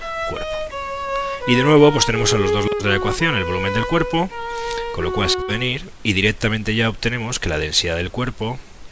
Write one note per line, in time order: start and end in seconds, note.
0.00 0.33 E5
0.33 0.69 D#5
0.70 1.40 C#5
1.40 1.76 B4
1.78 2.12 A#4
2.12 2.83 G#4
2.84 3.18 F#4
3.18 4.25 B4
4.29 4.97 A#4
4.97 5.69 F#4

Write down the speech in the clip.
cuerpo. Y de nuevo, pues tenemos a los dos lados de la ecuación el volumen del cuerpo, con lo cual se pueden ir, y directamente ya obtenemos que la densidad del cuerpo